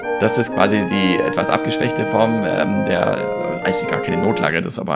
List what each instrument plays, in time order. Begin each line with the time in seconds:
0.00 tuba A#3, trombone D4, horn A#4, trumpet G5
0.45 tuba C4, trombone D#4, horn G#4, trumpet G#5
0.90 tuba D4, trombone F4, horn A#4
1.35 trombone D#4, tuba D#4, trumpet G5
1.80 tuba D#3
2.27 tuba D#4
2.48 tuba D4
2.71 tuba C4, horn C5
2.95 tuba A#3
3.14 tuba G#3, trumpet F5
3.36 tuba F3
3.60 tuba A#3, trombone D4, horn A#4
3.83 tuba G#3, trombone C4
4.03 tuba G3, trombone D4, horn G#4
4.28 tuba F3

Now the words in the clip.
das ist quasi die etwas abgeschwächte Form ähm, der, eigentlich gar keine Notlage, das aber